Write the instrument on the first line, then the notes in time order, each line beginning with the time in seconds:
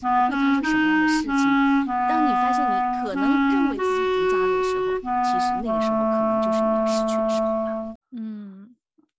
clarinet
0.02 B3
0.30 C#4
0.61 D#4
1.24 C#4
1.85 B3
3.12 C#4
3.75 F#4
5.02 B3
5.63 A3